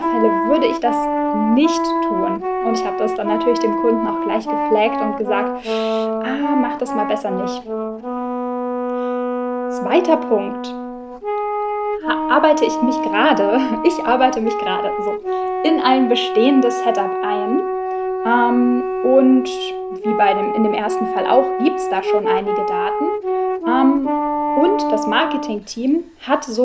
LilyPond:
\new Staff \with { instrumentName = "saxophone" } { \time 4/4 \tempo 4 = 75 e'4 d'4 e'4 fis'4 | e'4. d'8 cis'8 b8 a4 | d'8 cis'8 b8 a8 b2~ | b2 gis'4 dis'4~ |
dis'2 gis'4 fis'4~ | fis'1~ | fis'4 gis'4 fis'4. gis'16 a'16 | gis'4 fis'8 e'8 d'2 | }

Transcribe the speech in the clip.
Fälle würde ich das nicht tun. Und ich habe das dann natürlich dem Kunden auch gleich geflaggt und gesagt, ah, mach das mal besser nicht. Zweiter Punkt. Arbeite ich mich gerade, ich arbeite mich gerade so in ein bestehendes Setup ein. Ähm, und wie bei dem, in dem ersten Fall auch, gibt es da schon einige Daten. Ähm, und das Marketing-Team hat so